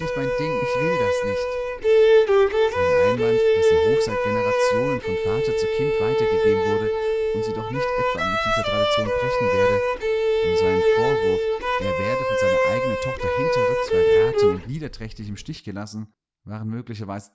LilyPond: \new Staff \with { instrumentName = "violin" } { \time 4/4 \tempo 4 = 132 b'1 | a'4 g'8 a'8 b'4 a'4~ | a'4 b'2 a'4~ | a'1~ |
a'4 b'4 e''4 d''4 | b'2 a'2~ | a'4. b'8 c''2~ | c''4 b'4. a'4 gis'8 | }